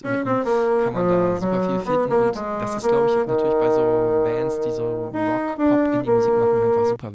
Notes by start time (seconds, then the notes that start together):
0.03 C#4
0.25 C4
0.44 A#3
0.94 F3
1.40 F#3
1.85 B3
2.09 A#3
2.34 G#3
2.81 A#3
3.25 D#3
5.12 D#4
5.57 D4
6.06 A#3